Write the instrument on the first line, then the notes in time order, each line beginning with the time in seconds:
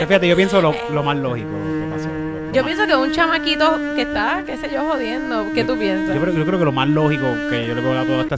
cello
0.00 A#3
1.27 D#3
2.56 D#4
3.19 D4
4.45 D#4
6.98 D4
7.64 D#4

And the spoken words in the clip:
Fíjate, yo pienso lo, lo más lógico que pasó. lo- lo Yo más- pienso que un chamaquito que está, qué sé yo, jodiendo. ¿Qué yo- tú piensas? Yo creo, yo creo que lo más lógico que yo le veo a toda esta